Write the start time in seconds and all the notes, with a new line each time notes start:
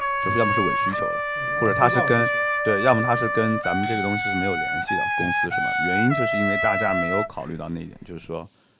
0.00 C#5
0.91 D5
3.63 F#5
4.87 G#5
5.50 F#5
6.09 E5